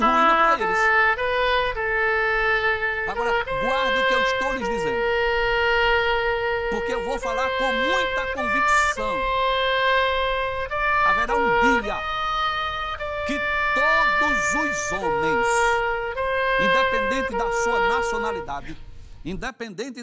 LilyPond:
\new Staff \with { instrumentName = "oboe" } { \time 4/4 \tempo 4 = 104 e'4 a'4 b'4 a'4~ | a'4. ais'8 c''2 | ais'1~ | ais'8 c''2 d''4 c''8~ |
c''2~ c''8 d''4 ais'8~ | ais'8 dis''2 d''4.~ | d''2 ais'2 | c''2 ais'2 | }